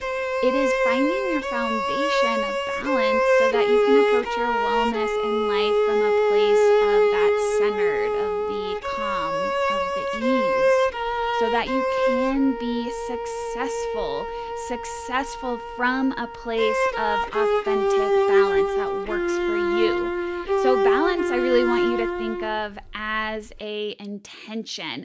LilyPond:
\new Staff \with { instrumentName = "violin" } { \time 4/4 \tempo 4 = 85 c''2 cis''2 | c''4 gis'4 ais'4 gis'4~ | gis'1~ | gis'8 cis''2 c''4 ais'8~ |
ais'8 c''4 ais'2~ ais'8~ | ais'2.~ ais'8 c''8 | ais'8 gis'8 g'2 f'4~ | f'4 g'4 f'2 | }